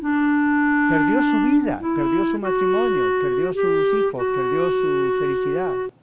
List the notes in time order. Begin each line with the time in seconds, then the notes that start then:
0.00 D4
1.79 E4
2.41 F#4
3.53 G4
4.15 F#4